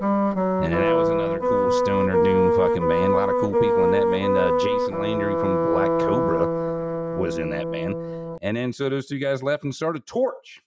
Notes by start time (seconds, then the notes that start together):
0.00 G3
0.34 F#3
0.70 E3
1.39 B3
2.11 A#3
2.78 B3
3.51 A#3
4.19 B3
4.90 E3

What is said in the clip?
And that was another cool stoner doom fucking band. A lot of cool people in that band. Uh, Jason Landry from Black Cobra was in that band. And then so those two guys left and started Torche.